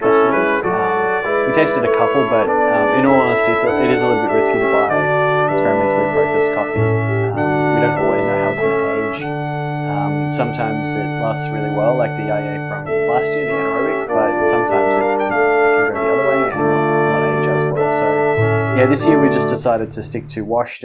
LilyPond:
<<
  \new Staff \with { instrumentName = "trumpet" } { \time 4/4 \tempo 4 = 98 a'8 b'8 d''2 cis''4 | d''4 e''4 fis''4 e''4 | d''4 e''2. | fis''4 e''2 fis''4~ |
fis''1~ | fis''4 e''2 d''4 | e''8 f''16 g''16 f''4 e''4 d''4~ | d''4 e''2 d''4 | }
  \new Staff \with { instrumentName = "horn" } { \time 4/4 e'4 a'4 b'4. a'8~ | a'8 gis'8 a'2 g'4 | fis'4 b'4 a'4. g'8 | fis'4 b'4 a'2~ |
a'1~ | a'2~ a'8 g'8 f'4 | ais'4 a'4. g'8 f'4 | fis'4 a'4. g'8 fis'4 | }
  \new Staff \with { instrumentName = "trombone" } { \time 4/4 cis'4 fis'4 e'2 | d'4 e'4. d'4 cis'8 | d'2. cis'4 | d'2 cis'4 d'4~ |
d'1~ | d'2 cis'4 d'4~ | d'2 cis'4 a4~ | a4 d'4 cis'4 a4 | }
  \new Staff \with { instrumentName = "tuba" } { \time 4/4 a8 gis8 fis4 gis4 a4 | b4 cis'4 d'4 a4 | d4 g4 a4 a,4 | d4 g4 a4 d4~ |
d1~ | d4 a2 ais8 a8 | g4 a2 d4~ | d4 a4 a,4 d4 | }
>>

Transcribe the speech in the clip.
customers. Um, we tasted a couple, but um, in all honesty, it's a, it is a little bit risky to buy experimentally processed coffee. Um, we don't always know how it's going to age. Um, sometimes it lasts really well, like the IA from last year, the anaerobic, but sometimes it, it, it can go the other way and not, not age as well. So yeah, this year we just decided to stick to washed